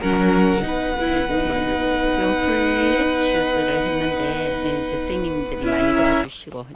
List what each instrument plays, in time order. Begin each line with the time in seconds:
0.00 cello F#3, viola C#4, violin A#4 F#5
0.61 cello B3, viola D#4, violin B4
0.99 viola E4
1.28 viola D#4
5.62 cello C#4, viola E4, violin E5
5.92 violin A#4